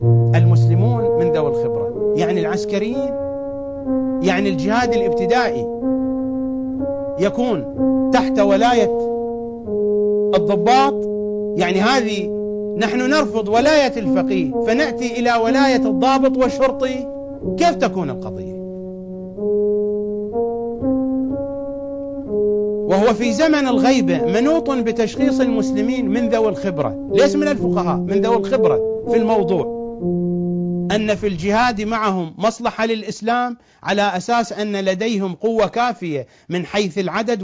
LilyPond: \new Staff \with { instrumentName = "tuba" } { \time 4/4 \tempo 4 = 62 ais,4 ais4 gis4 cis'4 | c'4 ais4 c'4 cis'4 | c'4 ais4 gis2~ | gis2 cis'8 c'8 ais4 |
c'4 cis'4 fis2 | gis4 ais8 c'8 cis'4 gis4 | cis'8 c'8 ais4 c'4 cis'4 | g8 f8 g8 a8 ais4 f4 | }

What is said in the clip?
المسلمون من ذوي الخبرة؟ يعني العسكريين؟ يعني الجهاد الابتدائي يكون تحت ولاية الضباط؟ يعني هذه نحن نرفض ولاية الفقيه فنأتي إلى ولاية الضابط والشرطي كيف تكون القضية؟ وهو في زمن الغيبة منوط بتشخيص المسلمين من ذوي الخبرة ليس من الفقهاء من ذوي الخبرة في الموضوع أن في الجهاد معهم مصلحة للإسلام على أساس أن لديهم قوة كافية من حيث العدد